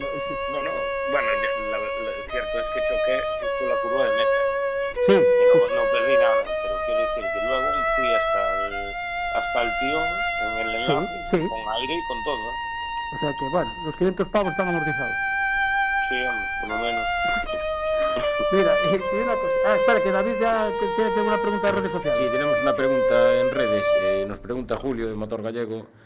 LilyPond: \new Staff \with { instrumentName = "violin" } { \time 4/4 \tempo 4 = 79 cis''2. dis''4~ | dis''8 cis''2 b'4 cis''8~ | cis''8 dis''4 e''2 f''8~ | f''2. ais''4~ |
ais''2. g''4~ | g''2 f''4 dis''4 | d''4 c''2 ais'4~ | ais'4 d''4 c''4 d''4 | }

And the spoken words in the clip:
¿no? Es- es- No, no, bueno, la, la- cierto es que choqué justo la curva de meta, Sí, que no, no perdí nada, pero quiero decir que luego fui hasta el, hasta el tío en el Sí, enlace, sí. con aire y con todo. o sea que, bueno, los 500 pavos están amortizados. Sí, hombre, por lo menos. Mira, y, y una cosa. Ah, espera, que David ya que tiene aquí alguna pregunta de redes sociales. Sí, tenemos una pregunta en redes. Eh, nos pregunta Julio de Motor Gallego.